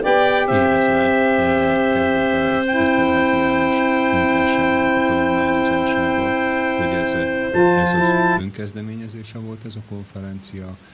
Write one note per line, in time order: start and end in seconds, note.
0.00 0.46 B3
0.00 2.65 G4
0.00 0.47 D5
0.00 0.47 G5
0.46 7.52 C4
0.46 8.40 C5
0.46 2.66 E5
2.66 7.51 E4
2.66 7.52 G5
7.51 8.40 F3
7.51 7.95 F4
7.51 8.40 A5
7.95 8.40 E4